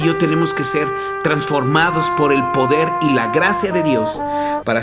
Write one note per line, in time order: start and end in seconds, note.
0.00 1.83 G4
1.85 3.69 F4
3.69 4.15 D#4
4.16 4.62 D4